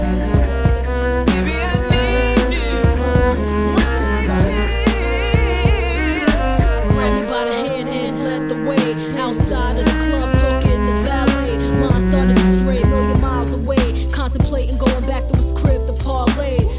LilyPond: \new Staff \with { instrumentName = "cello" } { \time 4/4 \tempo 4 = 141 fis8 gis8 ais4 b4 fis8 ais8 | b2 ais4 b4 | gis4 ais8 gis8 fis8 gis8 ais4~ | ais2 dis'8 d'8 c'8 ais8 |
gis4 ais4 dis2~ | dis2. dis'4 | c'4 gis4 cis'4 cis4 | fis2 gis4 cis4 | }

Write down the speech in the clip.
The way outside of the club, talking to valet. Mine started to stray, million miles away, contemplating going back to his crib to parlay.